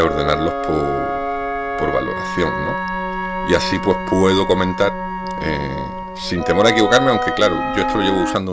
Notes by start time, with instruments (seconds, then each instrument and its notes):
0.00 bassoon C#3, clarinet G#4, oboe C#5, flute F5
2.02 bassoon F#3, clarinet F#4, flute A#5
6.34 bassoon B3, oboe D#5, flute F#5
7.36 bassoon C4, flute G#5
7.90 clarinet D#4